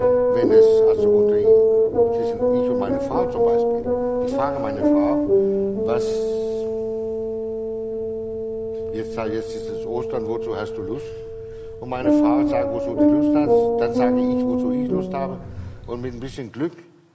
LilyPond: \new Staff \with { instrumentName = "tuba" } { \time 4/4 \tempo 4 = 125 b4 a4 gis4 a4 | ais4 b4 cis'8 b8 ais4 | b4 cis'4 d'4 g4 | a1~ |
a1~ | a1~ | a4 d'4 cis'4 d'4 | ais4 b2 fis4 | }